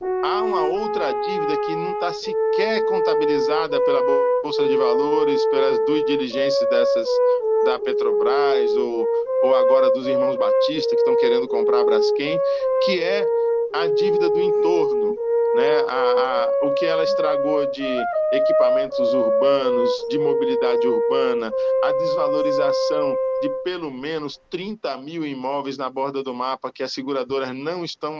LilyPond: \new Staff \with { instrumentName = "horn" } { \time 4/4 \tempo 4 = 81 fis'4 gis'2 a'4~ | a'4 b'4 a'2~ | a'8 cis''4 b'8 a'8 gis'4. | ais'8 c''4 cis''8 c''8 ais'4 gis'8~ |
gis'8 cis''8 c''8 ais'4 gis'4.~ | gis'8 ais'4 b'8 cis''2 | dis''16 f''16 dis''4 cis''4 b'8 ais'4~ | ais'4 c''2. | }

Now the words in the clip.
há uma outra dívida que não está sequer contabilizada pela Bolsa de Valores, pelas duas diligências dessas da Petrobras ou, ou agora dos irmãos Batista que estão querendo comprar a Braskem, que é a dívida do entorno, né, a, a, o que ela estragou de equipamentos urbanos, de mobilidade urbana, a desvalorização de pelo menos 30 mil imóveis na borda do mapa que as seguradoras não estão